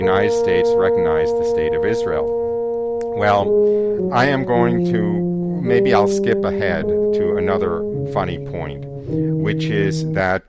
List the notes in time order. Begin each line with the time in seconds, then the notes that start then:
0.00 A#3
3.40 G#3
3.96 F#3
4.52 F3
5.64 G3
6.80 G#3
7.93 C#3
9.09 D#3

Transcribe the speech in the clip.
United States recognized the state of Israel. Well, I am going to, maybe I'll skip ahead to another funny point, which is that